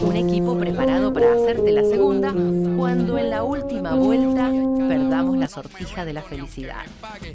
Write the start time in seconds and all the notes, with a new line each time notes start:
0.00 F3
0.77 C4
1.17 A#3
1.56 G#3
1.94 G3
2.33 F3
3.11 C#4
3.89 C4